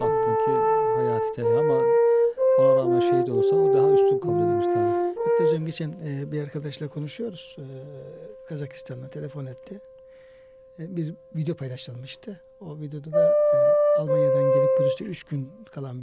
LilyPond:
\new Staff \with { instrumentName = "horn" } { \time 4/4 \tempo 4 = 128 a'2. ais'4~ | ais'4 c''4 f'4 g'4~ | g'4 f'2 ais'4 | c''1~ |
c''1~ | c''1~ | c''1 | d''2 c''2 | }